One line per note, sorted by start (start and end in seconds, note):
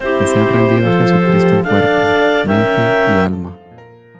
0.00 0.82 C4
0.00 0.81 E4
0.00 0.82 G4
0.00 1.63 C5
0.81 1.64 F3
0.81 1.22 F4
0.81 1.64 A4
1.23 1.64 G4
1.63 2.45 D4
1.63 2.46 A4
1.63 2.47 D5
1.63 2.45 F5
2.45 3.27 C#4
2.45 3.27 A#4
2.45 3.27 E5
2.45 3.27 G5